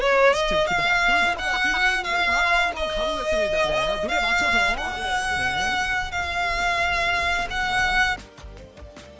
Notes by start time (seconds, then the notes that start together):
0.00 C#5
0.33 D#5
0.67 F5
1.38 F#5
2.03 F5
2.76 D#5
4.08 F5
4.77 F#5
6.11 F5
7.50 F#5